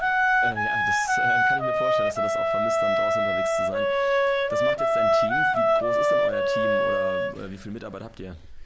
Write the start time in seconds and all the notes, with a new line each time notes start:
0.00 F#5
0.54 G#5
1.07 F#5
1.59 D#5
2.15 E5
3.72 C#5
4.49 D5
4.77 E5
5.29 F#5
5.54 E5
5.81 D5
6.30 C#5